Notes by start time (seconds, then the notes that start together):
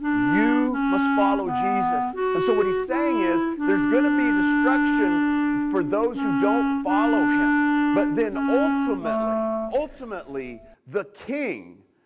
0.00 D4
0.70 C#4
1.43 B3
2.13 F#4
2.88 E4
3.56 D4
6.13 C#4
6.84 D4
8.29 C#4
8.99 A3